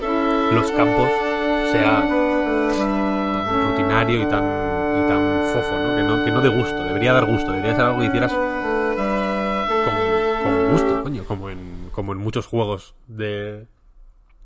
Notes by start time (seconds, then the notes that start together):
0.00 C#4 E4 A4 E5
0.67 D4 F#5
1.73 C#4
2.08 B3 B4
2.44 A3
2.75 G3 E5
3.45 A3 C#4 A4
4.12 D3 D4
4.19 F#5
7.60 D4
7.95 C#4
8.28 B3 B4
8.61 A3
8.96 G3 E5
9.67 A3 A4
10.38 C#4
10.69 G4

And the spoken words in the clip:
los campos sea tan rutinario y tan y tan fofo, ¿no? Que no que no de gusto, debería dar gusto, debería ser algo que hicieras con, con gusto, coño, como en como en muchos juegos de